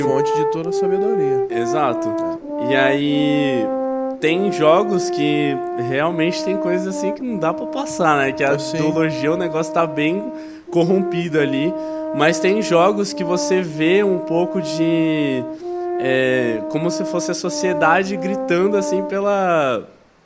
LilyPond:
\new Staff \with { instrumentName = "horn" } { \time 4/4 \tempo 4 = 100 a'4 g'4. f'8 e'4 | d'4 c'2 f'4~ | f'2 dis'4. d'8 | dis'1~ |
dis'4.~ dis'16 f'4 dis'4~ dis'16~ | dis'4.~ dis'16 d'4 dis'4~ dis'16~ | dis'2 f'4 dis'4~ | dis'4 d'4 c'4 d'4 | }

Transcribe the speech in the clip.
A fonte de toda a sabedoria. Exato. E aí tem jogos que realmente tem coisas assim que não dá pra passar, né? Que a sim. ideologia, o negócio tá bem corrompido ali. Mas tem jogos que você vê um pouco de. é, como se fosse a sociedade gritando assim pela.